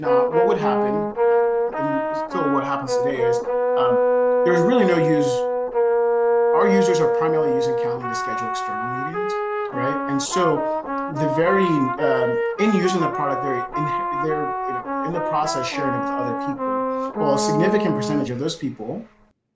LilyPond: \new Staff \with { instrumentName = "trombone" } { \time 4/4 \tempo 4 = 105 b8 ais8 gis4 ais4 dis'4 | cis'4 b8 ais8 b2~ | b2 ais2~ | ais2 fis'2 |
gis'4 cis'4 f'8 dis'8 cis'8 dis'8 | f'4 ais'4 gis'8 fis'16 f'16 fis'4 | f'4 fis'4 cis'8 dis'8 e'8 cis'8~ | cis'4 c'4 gis2 | }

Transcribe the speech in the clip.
not. What would happen, and still what happens today is um, there's really no use. Our users are primarily using Calendly to schedule external meetings, right? And so the very um, in using the product, they're in, they're you know in the process sharing it with other people. Well, a significant percentage of those people